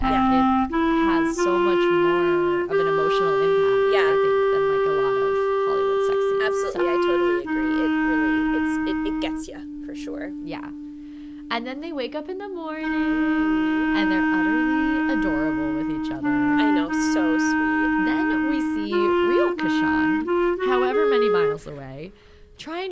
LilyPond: \new Staff \with { instrumentName = "clarinet" } { \time 4/4 \tempo 4 = 89 c'4 e'4 f'2 | g'1~ | g'2 f'4 dis'4~ | dis'2 d'2~ |
d'2. dis'4~ | dis'1 | d'4 dis'2. | f'4 dis'4 f'8 fis'8 gis'4 | }